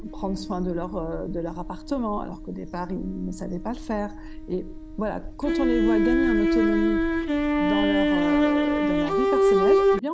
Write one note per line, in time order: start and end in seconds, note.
0.00 5.45 D#4
5.45 7.27 E4
7.27 9.08 D4
9.08 9.99 G4